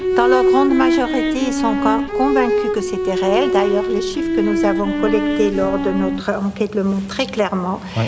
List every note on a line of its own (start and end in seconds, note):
0.00 0.69 F#4
0.69 1.02 E4
1.02 1.36 D#4
1.38 2.07 C#4
2.07 2.76 G#4
2.76 4.13 F#4
4.15 4.83 E4
4.83 5.52 D4
5.52 6.20 C#4